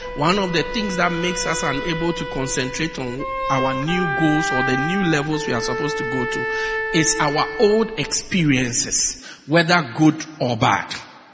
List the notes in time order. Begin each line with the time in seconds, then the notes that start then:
0.00 B4
3.18 C5
3.86 G4
5.31 A4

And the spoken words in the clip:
one of the things that makes us unable to concentrate on our new goals or the new levels we are supposed to go to is our old experiences, whether good or bad.